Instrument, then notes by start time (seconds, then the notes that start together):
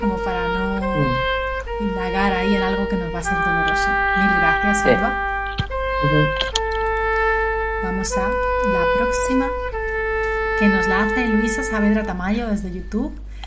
oboe
0.00 A#4
0.81 C5
1.66 A#4
3.24 G4
5.69 C5
6.52 A4
8.10 B4
9.72 A4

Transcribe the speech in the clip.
Como para no... indagar ahí en algo que nos va a ser doloroso. Mil gracias, Alba. Vamos a la próxima, que nos la hace Luisa Saavedra Tamayo desde YouTube